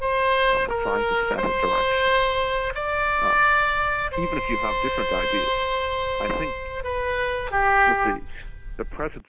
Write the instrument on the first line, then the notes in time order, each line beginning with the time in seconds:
oboe
0.00 C5
0.69 A#4
1.37 C5
2.74 D5
4.11 C5
6.83 B4
7.51 G4